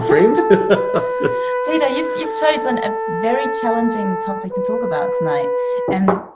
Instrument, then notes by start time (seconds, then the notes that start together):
horn
0.00 A4
0.74 B4
2.23 A4
4.50 B4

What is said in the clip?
friend. Peter, you've, you've chosen a very challenging topic to talk about tonight. And